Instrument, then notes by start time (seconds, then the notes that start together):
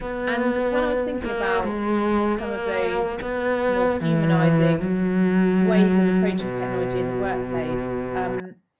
cello
0.00 B3
1.24 A#3
1.63 G#3
2.38 A#3
3.21 B3
4.00 E3
4.79 F#3
6.39 B2